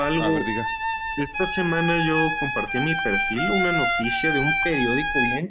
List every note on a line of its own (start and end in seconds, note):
0.00 1.33 A5
1.33 2.67 G#5
2.67 3.34 G5
3.36 4.03 F5
4.03 4.70 G5
4.71 5.39 G#5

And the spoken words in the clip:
algo. A ver, diga. Esta semana yo compartí en mi perfil una noticia de un periódico bien